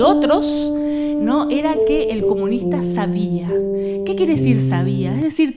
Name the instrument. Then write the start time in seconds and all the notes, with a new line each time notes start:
tuba
0.00 D4
1.73 A3
2.19 G3
2.60 F3
3.47 G3
4.34 C3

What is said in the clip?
otros ¿no? era que el comunista sabía. ¿Qué quiere decir sabía? Es decir,